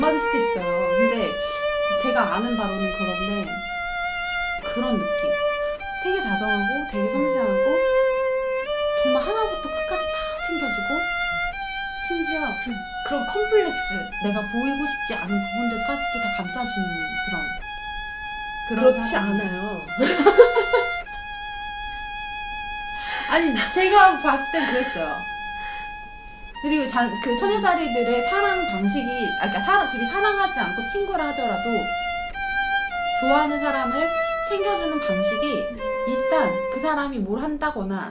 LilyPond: \new Staff \with { instrumentName = "violin" } { \time 4/4 \tempo 4 = 52 ais'8 c''8 d''4 dis''4 f''4 | d''4 g''4 c''4. d''8 | dis''4 f''4 g''4 fis''4~ | fis''16 gis''4 f''4 fis''4 gis''8.~ |
gis''4~ gis''16 f''4 gis''4.~ gis''16~ | gis''2. ais''4 | f''4 g''2 f''4 | g''8 f''8 e''4 d''4 c''4 | }